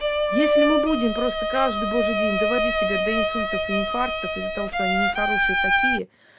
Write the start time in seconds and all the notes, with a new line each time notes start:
0.00 D5
0.85 D#5
4.72 F5
5.14 G5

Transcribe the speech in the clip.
Если мы будем просто каждый божий день доводить себя до инсультов и инфарктов из-за того, что они нехорошие такие,